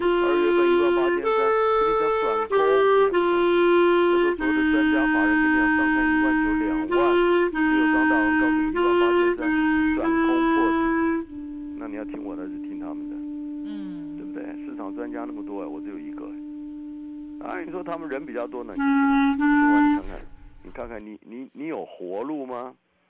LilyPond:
\new Staff \with { instrumentName = "clarinet" } { \time 4/4 \tempo 4 = 96 f'2 a'2 | g'4 f'2 dis'4~ | dis'2. f'4 | dis'2 f'4 dis'4 |
e'2 d'2~ | d'1~ | d'1~ | d'2 cis'4 d'4 | }